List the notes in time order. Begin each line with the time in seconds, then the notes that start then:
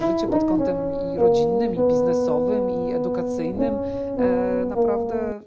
0.00 E4
0.31 D#4
0.58 C#4
1.17 A#3
1.76 B3
3.58 C#4
4.17 B3
4.75 A#3